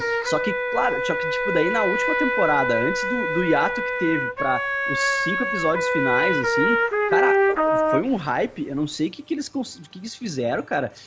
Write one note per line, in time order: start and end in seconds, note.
0.00 0.23 A#4
0.25 4.36 B4
4.36 5.74 C#5
5.74 6.43 B4
6.43 6.89 A#4
6.91 7.10 G#4
7.10 7.56 G4
7.57 8.03 D#4